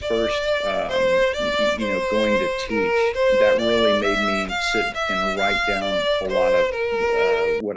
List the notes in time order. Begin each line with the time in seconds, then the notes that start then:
0.01 D5
0.88 C5
1.33 D5
1.78 C5
2.69 A#4
3.14 C5
3.58 D5
4.02 E5
4.49 F5
4.94 E5
5.36 F5
5.81 D5
6.29 C5
6.71 A#4